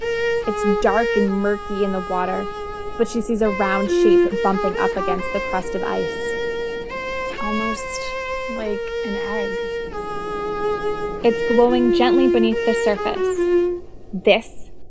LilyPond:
\new Staff \with { instrumentName = "viola" } { \time 4/4 \tempo 4 = 139 ais'4 gis'4 ais'4 gis'4~ | gis'1 | c''4 f'4 ais'8 gis'8 ais'8 g'8 | c''4 ais'2. |
c''4 cis''4 c''2 | ais'2. gis'4~ | gis'2 ais'4 f'4~ | f'4 ais'4 gis'8 fis'8 f'4 | }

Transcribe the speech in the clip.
It's dark and murky in the water, but she sees a round shape bumping up against the crust of ice. Almost like an egg. It's glowing gently beneath the surface. This